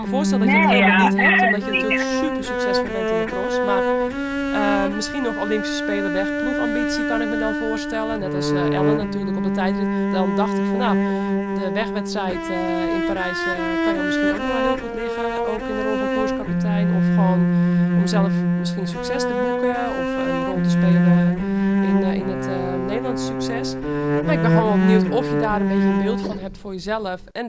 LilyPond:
\new Staff \with { instrumentName = "cello" } { \time 4/4 \tempo 4 = 73 g2 c'4 b8 a8 | b4 cis'4 d'2~ | d'2 d4 g4~ | g2. e'4 |
f'8 e'8 d'8 c'8 ais4 c'4 | f2. b4 | c'4 f4 g4 c4~ | c4 d8 e8 fis8 d8 g4 | }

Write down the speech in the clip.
me voorstellen dat je het helemaal niet hebt, omdat je natuurlijk super succesvol bent in de cross. Maar uh, misschien nog Olympische Spelen weg. Ploegambitie kan ik me dan voorstellen. Net als uh, Ellen natuurlijk op de tijdrit. Dan dacht ik van nou, de wegwedstrijd uh, in Parijs kan jou misschien ook nog wel heel goed liggen. Ook in de rol van koerskapitein. Of gewoon om zelf misschien succes te boeken. Of een rol te spelen in, in het Nederlandse succes. Ik ben gewoon wel benieuwd of je daar een beetje een beeld van hebt voor jezelf. En